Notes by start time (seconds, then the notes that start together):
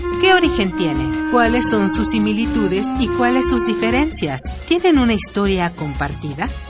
0.00 F4
0.67 D#4
2.37 D4
2.72 C4
3.04 F4